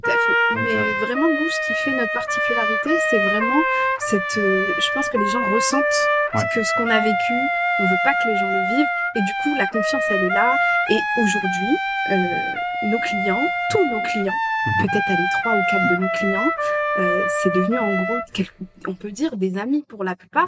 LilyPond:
\new Staff \with { instrumentName = "trumpet" } { \time 4/4 \tempo 4 = 105 ais'4 c''4 dis''2 | d''4 dis''4 c''4 d''4~ | d''4 c''4 d''4 e''4 | f''1 |
g''4 dis''4 f''4 gis''4 | g''2 f''2~ | f''4 a''4 g''4 f''4 | e''4 d''2 e''4 | }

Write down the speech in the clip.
Tout à fait. Donc, Mais euh, vraiment, nous, ce qui fait notre particularité, c'est vraiment cette. euh, je pense que les gens ressentent Ouais. que ce qu'on a vécu, on veut pas que les gens le vivent, et du coup, la confiance, elle est là. Et aujourd'hui, euh, nos clients, tous nos clients. Peut-être aller trois ou quatre de nos clients, euh, c'est devenu en gros, on peut dire des amis pour la plupart.